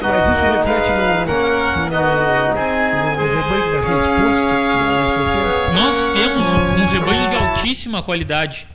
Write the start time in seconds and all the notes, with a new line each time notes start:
0.00 B3 D#4 F#4 D#5
0.33 A#3
0.63 G#3 B4 F5
1.26 A#3 C#4 A#4 F#5
1.90 B3 D#4 F#4 D#5
2.55 C4 G#4 G#5
3.16 G#3 G#4 C5
3.82 C#4 C#5 F5
5.43 B3
5.74 A#3 C#4 F#5
6.38 F3 G#5
7.04 F#3 F#4 A5
7.34 E4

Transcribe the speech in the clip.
E, mas isso reflete no, no, no, no, rebanho que vai ser exposto na, na expofeira? Nós temos um rebanho de altíssima qualidade.